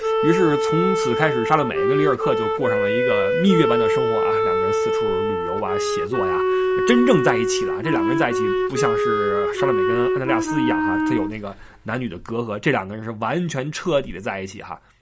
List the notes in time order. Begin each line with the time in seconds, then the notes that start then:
0.00 A4
1.72 G4
2.17 A4
2.59 B4
3.46 A4
5.64 G#4
6.10 F#4
7.81 E4
8.26 F#4
8.72 G#4
9.54 F#4
10.24 E4
10.43 D#4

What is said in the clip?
于是从此开始，莎乐美跟里尔克就过上了一个蜜月般的生活啊，两个人四处旅游啊，写作呀，真正在一起了。这两个人在一起，不像是莎乐美跟安德烈亚斯一样哈，他有那个男女的隔阂，这两个人是完全彻底的在一起哈，